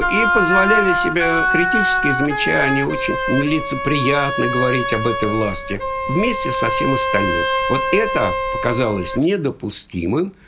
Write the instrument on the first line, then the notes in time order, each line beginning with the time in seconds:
oboe
0.00 F4
1.19 F#4
2.28 G#4
2.88 C5
3.45 C#5
5.79 C5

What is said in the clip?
И позволяли себе критические замечания, очень нелицеприятно говорить об этой власти вместе со всем остальным. Вот это показалось недопустимым,